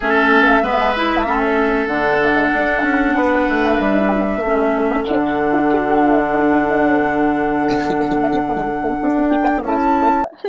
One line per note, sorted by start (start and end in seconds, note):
0.00 0.62 A3
0.00 0.63 C#4
0.00 0.62 A4
0.00 1.87 E5
0.62 1.25 G#3
0.62 0.94 B3
0.62 1.26 B4
0.96 1.25 E4
1.25 1.87 A3
1.25 1.88 C#4
1.25 3.16 A4
1.87 2.50 D3
1.87 4.41 D4
1.87 3.76 F#5
2.52 2.82 D4
2.82 3.14 C#4
3.15 3.47 B3
3.15 4.43 B4
3.48 3.79 A3
3.77 4.39 G3
3.77 5.03 E5
4.39 5.02 A3
4.39 5.07 C#4
4.39 10.24 A4
5.05 8.99 D3
5.05 9.64 D4
5.05 9.29 F#5
9.00 9.62 D4
9.29 9.60 G5
9.62 10.24 C#4
9.62 10.24 E4
9.62 10.24 A5